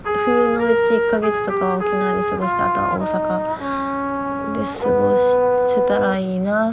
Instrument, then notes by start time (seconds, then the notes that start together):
trombone
0.05 G#4
0.59 A#4
1.22 G#4
1.49 G4
1.79 G#4
2.40 F4
3.00 D#4
3.59 C#4
4.80 B3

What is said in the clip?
冬のうち1ヶ月とかは沖縄で過ごしてあとは大阪 で過ごしてたらいいな。